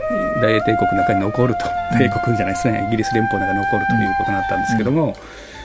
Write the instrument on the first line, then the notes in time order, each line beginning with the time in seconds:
flute
0.00 D#5
0.59 F5
1.19 D#5
1.50 F5
2.99 G5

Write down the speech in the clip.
大英帝国の中に残ると、帝国じゃないですね、イギリス連邦の中に残るということになったんですけども、